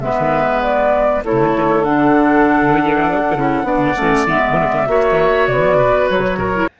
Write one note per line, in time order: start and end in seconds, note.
0.00 1.22 G#3
0.00 1.22 B3
0.00 1.24 B4
0.00 0.61 E5
0.62 1.22 D5
1.24 1.85 A3
1.24 1.84 E4
1.24 3.66 A4
1.24 1.84 C#5
1.84 3.06 D3
1.84 3.35 D4
1.84 4.26 F#5
3.07 3.37 D4
3.35 3.63 C#4
3.35 3.63 E4
3.63 3.93 B3
3.63 3.94 D4
3.63 4.87 D5
3.96 4.27 A3
3.96 4.26 C#4
4.26 4.87 G#3
4.26 4.86 B3
4.26 5.47 E5
4.86 5.47 A#3
4.86 6.53 F#4
4.86 5.77 C#5
5.47 6.09 B3
5.47 6.08 D5
5.77 6.38 B4
6.09 6.68 F#3
6.09 6.68 C#5
6.38 6.68 A#4
6.54 6.68 E4